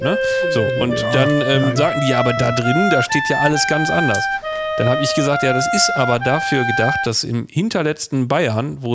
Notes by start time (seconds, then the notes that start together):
0.00 C5
0.88 D5
1.74 E5
2.62 F5
3.08 A5
3.52 G5
4.42 D#5
5.29 F5
6.19 G5